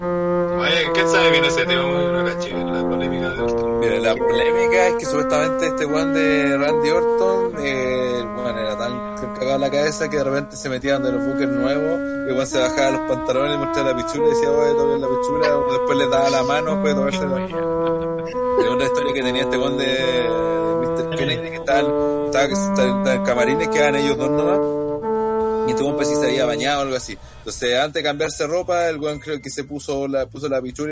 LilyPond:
\new Staff \with { instrumentName = "bassoon" } { \time 4/4 \tempo 4 = 72 f4 e4 f4 f,4 | ais,4 ais4 c'4 cis'4 | ais4 gis2.~ | gis4 cis'2 dis'4 |
e'4 ais4 b2 | g8 fis8 e4 b4 b,4 | e2 d4 g4 | a4 d4 a4 d4 | }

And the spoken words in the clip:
Oye, ¿quién sabe bien ese tema? Yo no caché. Es la polémica de Orton. Mira, la polémica es que supuestamente este one de Randy Orton, eh, el weón era tan cagado en la cabeza que de repente se metía donde los bookers nuevos y el weón se bajaba los pantalones y mostraba la pichula y decía, oye, toquen la pichula, después le daba la mano, puede tocarse la... Y otra historia que tenía este one de, de Mr. Kennedy, que estaban, estaban, camarines, que eran ellos dos nomás. Y este weón pues si se había bañado o algo así. Entonces, antes de cambiarse ropa, el weón creo que se puso la, puso la pichula